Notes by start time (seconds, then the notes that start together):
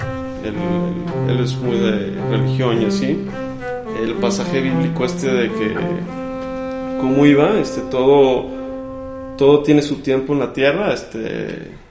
0.00 C4
0.55 F3
1.10 C3
1.65 G3
2.19 C3
2.72 G3
3.32 C4
3.59 B3
3.85 A3
4.14 G3
4.41 F3
4.69 E3
4.96 F3
5.20 G3
5.49 A3
5.79 F3
6.06 C4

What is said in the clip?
el- él es muy de religión y así. El pasaje bíblico este de que, ¿cómo iba? Este, todo, todo tiene su tiempo en la tierra, este,